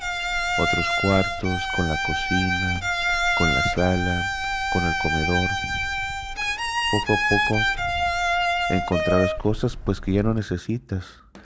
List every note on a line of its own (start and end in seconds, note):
0.00 1.41 F5
1.44 2.81 G5
2.81 3.75 F5
3.77 6.35 G5
6.36 6.57 G#5
6.57 7.04 A#5
7.06 7.53 G#5
7.53 7.76 G5
7.77 8.91 F5
8.91 9.38 D#5